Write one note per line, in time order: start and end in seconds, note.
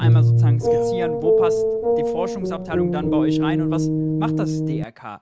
0.00 0.60 A#2
0.63 1.22 A#3
1.22 1.82 A3
1.82 2.40 A#3
2.40 2.70 F#3
2.72 3.02 F3
3.03 4.83 D#3